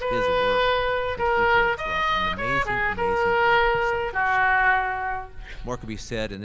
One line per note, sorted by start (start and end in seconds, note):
0.00 1.18 B4
1.18 1.77 A#4
1.77 2.36 D#5
2.37 2.65 C#5
2.65 2.95 G#4
2.97 4.13 A#4
4.13 5.30 F#4